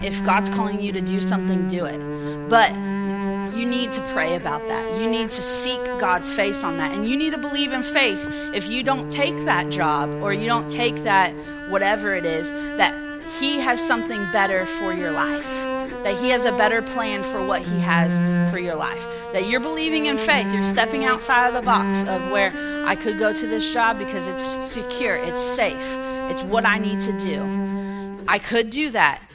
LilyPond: \new Staff \with { instrumentName = "cello" } { \time 4/4 \tempo 4 = 68 g4 fis4 d4 g4 | c'4 a4 b4 cis'4 | d'2 d2~ | d4 d'2 e'4 |
f'8 e'8 d'8 c'8 b4 c'4 | f4 ais4. a8 g8 a8 | ais8 g8 c'8 d'8 dis'4 c'4 | b4 c'4 g2 | }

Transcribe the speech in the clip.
if God's calling you to do something, do it. But you need to pray about that. You need to seek God's face on that. And you need to believe in faith. If you don't take that job or you don't take that, whatever it is, that He has something better for your life. That He has a better plan for what He has for your life. That you're believing in faith. You're stepping outside of the box of where I could go to this job because it's secure, it's safe, it's what I need to do. I could do that,